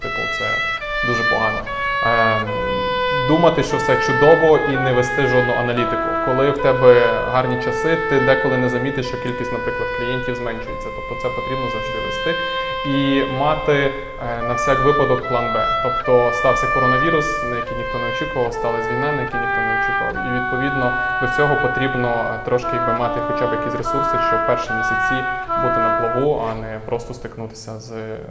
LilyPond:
\new Staff \with { instrumentName = "oboe" } { \time 4/4 \tempo 4 = 73 e''4 d''4 cis''4 b'4~ | b'8 a'4 gis'16 fis'16 gis'4 e'4 | b'4 a'2 b'4~ | b'4 c''2.~ |
c''4. d''4 e''4 d''8~ | d''4. c''4 a'4 g'8~ | g'8 fis'2. e'8 | d'4 e'4 fis'4 e'4 | }